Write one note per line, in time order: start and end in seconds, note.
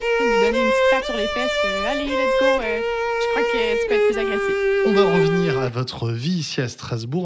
0.00 0.51 A#4
0.51 1.02 C5
1.02 2.05 D5
2.08 2.60 C5
2.61 3.88 A#4
3.88 4.12 G#4
4.12 5.68 G4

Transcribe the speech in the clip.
lui donner une petite tape sur les fesses. Allez, let's go. je crois que tu peux être plus agressif. On va revenir à votre vie ici à Strasbourg.